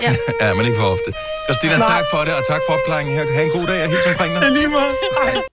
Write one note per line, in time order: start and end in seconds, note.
0.00 1.10 A#4
1.12 1.66 D#5
1.66 2.21 D5
2.23 3.04 C5
3.04 3.59 A#4
3.61 3.87 D#5
3.87 4.14 C5
4.14 4.69 D5
4.70 5.48 C5